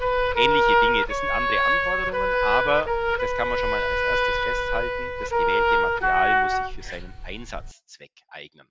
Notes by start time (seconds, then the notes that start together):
0.00 B4
0.35 A#4
1.08 C#5
2.12 B4
2.86 A#4
3.18 B4
5.31 A#4
6.01 F#4